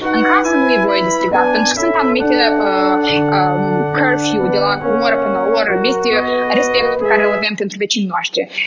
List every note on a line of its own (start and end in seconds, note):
0.00 0.43 D#4
0.00 0.43 F#4
0.00 1.76 B4
0.00 0.44 F#5
0.43 1.30 E4
0.43 1.31 E4
0.43 0.87 G#5
0.88 1.32 B5
1.31 1.75 B3
1.31 1.75 D4
1.31 1.76 G#5
1.75 2.19 C#4
1.75 2.17 E4
1.75 4.37 A4
1.75 2.18 E5
2.17 4.80 D4
2.17 3.07 D4
2.17 6.12 F#5
3.09 3.92 D3
3.92 4.36 D4
4.37 4.81 B3
4.37 4.81 B4
4.81 5.68 A#3
4.81 5.68 C#4
4.81 5.68 C#5
5.68 6.09 F#3
5.68 6.99 F#4
5.68 6.12 A#4
6.09 6.75 B3
6.09 7.43 B4
6.09 7.00 D#5
6.78 6.99 A#3
6.99 7.43 G#3
6.99 7.43 G#4
6.99 7.43 E5